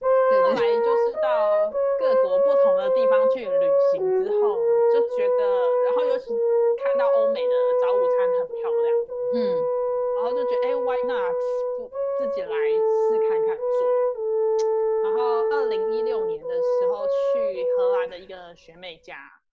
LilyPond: \new Staff \with { instrumentName = "horn" } { \time 4/4 \tempo 4 = 106 c''4 ais'4 dis''4 cis''8 c''8 | cis''4 c''4 cis''4 fis'8 gis'8 | ais'4 b'2 ais'4 | cis''4 b'2 ais'4 |
b'1~ | b'4 cis''4 a'2 | b'4 a'2.~ | a'4 b'4 cis''4 b'4 | }